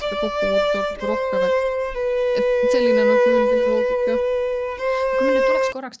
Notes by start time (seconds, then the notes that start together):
0.00 D5
1.00 C5
1.94 B4
4.78 C5